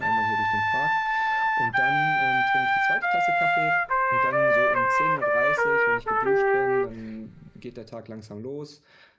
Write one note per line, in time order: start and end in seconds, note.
0.00 1.72 A5
1.72 3.01 G5
3.01 3.88 F5
3.89 4.32 C5
4.32 4.74 D5
4.74 5.17 C5
5.20 5.57 D5
5.57 6.00 A#4
6.05 6.25 A4
6.25 6.89 G4